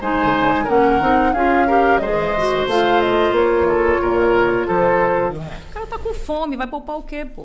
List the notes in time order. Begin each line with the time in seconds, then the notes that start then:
0.00 G#3 D#4 C5 G#5
0.64 A#3 C#4 A#4 F#5
1.01 C4 D#4
1.32 C#4 F4 G#4 F5
1.67 G4 A#4
1.97 G#3 G#4 C5 D#5
2.37 F#4
2.66 A3 F4 F5
3.00 D#5
3.31 A#3 C#5
3.67 A4
4.01 A#2 A#4
4.67 F3 A4 C5